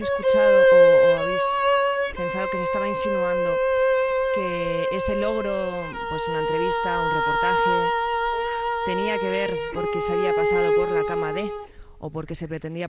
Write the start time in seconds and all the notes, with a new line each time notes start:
0.00 C#5
0.22 C5
1.17 C#5
2.15 C5
5.92 A#4
9.74 G#4